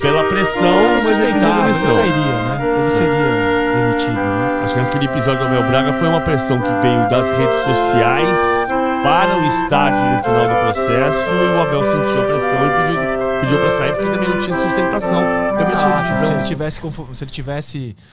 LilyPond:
<<
  \new Staff \with { instrumentName = "flute" } { \time 4/4 \tempo 4 = 116 dis''4 f''4 g''2 | f''1~ | f''4.~ f''16 e''2~ e''16~ | e''8. f''4 e''4 f''4 g''16~ |
g''4.~ g''16 a''4 g''4 f''16~ | f''8. e''4 d''2~ d''16 | f''4 e''4 d''2 | c''4 d''2 e''4 | }
  \new Staff \with { instrumentName = "oboe" } { \time 4/4 ais'2. c''4~ | c''4 ais'2. | g'1~ | g'4.~ g'16 c''2 d''16~ |
d''8. c''2 b'4 c''16~ | c''16 d''8 e''8 c''4. b'4 d''16~ | d''4. c''4. b'4 | g'4 a'4 g'2 | }
  \new Staff \with { instrumentName = "clarinet" } { \time 4/4 g'4 f'4 dis'2~ | dis'4 d'2.~ | d'4.~ d'16 c'2~ c'16~ | c'8. d'4 g'4 f'4~ f'16~ |
f'8. e'4 f'8 e'8 d'4 a'16~ | a'8. g'4 a'4 g'4~ g'16~ | g'2 a'4 g'8 f'8 | e'4 c'4 b4 g4 | }
  \new Staff \with { instrumentName = "bassoon" } { \time 4/4 dis'4 d'4 dis'8 d'8 c'8 ais8 | gis4 ais2. | b4.~ b16 c'2~ c'16~ | c'8. b4 c'8 ais8 a4 ais16~ |
ais8. c'4 f4 g4 a16~ | a16 b8 c'4 f4 g4 b,16~ | b,4 c4 f4 g4 | c4 f4 g4 c4 | }
>>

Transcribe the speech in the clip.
Pela pressão, mas ele pediu insustentável, ele demissão. sairia, né? Ele É. seria demitido, né? Acho que naquele episódio do Abel Braga foi uma pressão que veio das redes sociais para o estádio no final do processo e o Abel sentiu a pressão e pediu, pediu para sair porque também não tinha sustentação. Também tinha Exato. divisão. Se ele tivesse, se ele tivesse